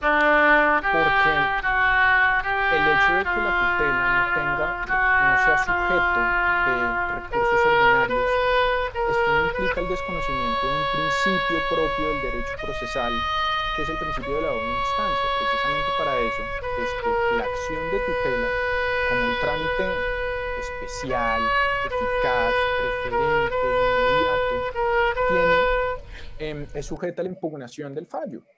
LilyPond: \new Staff \with { instrumentName = "oboe" } { \time 4/4 \tempo 4 = 74 d'4 g'4 fis'4 g'4 | f'2 fis'4 f'4~ | f'4 ais'4 b'4 ais'8. b'16 | cis''2.~ cis''8 dis''8~ |
dis''4. cis''2~ cis''8~ | cis''8 b'8 ais'8 b'2~ b'8~ | b'2 cis''4 b'4~ | b'8 ais'8 b'4. ais'8 b'4 | }